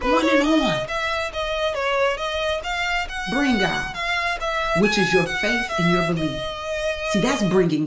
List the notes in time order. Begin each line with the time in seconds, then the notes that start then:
0.01 B4
0.22 C#5
0.43 D#5
0.88 E5
1.33 D#5
1.74 C#5
2.17 D#5
2.63 F5
3.09 F#5
3.94 F5
4.40 E5
4.83 G#5
5.26 F#5
5.68 E5
6.16 D#5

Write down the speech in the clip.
on and on. Bring God, which is your faith and your belief. See, that's bringing